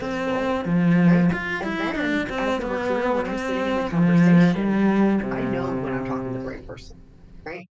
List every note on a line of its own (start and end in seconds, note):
0.00 0.65 C4
0.65 1.30 F3
1.32 1.63 F4
1.63 1.94 E4
1.94 2.27 D4
2.29 2.61 C4
2.61 3.25 B3
3.25 3.91 C4
3.91 4.54 F3
4.54 5.19 G3
5.22 6.52 C3